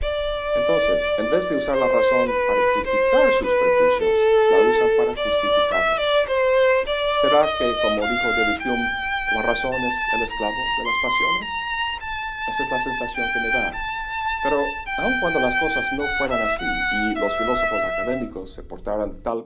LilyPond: \new Staff \with { instrumentName = "violin" } { \time 4/4 \tempo 4 = 105 d''2. c''4 | b'4 c''4 b'4 a'4~ | a'4 d''4 e''8 d''8 c''4 | d''4 dis''4 f''4 g''4~ |
g''4 a''4 ais''4 c'''4 | ais''4 a''2 g''4 | a''2 g''2 | fis''8 e''8 fis''4 e''2 | }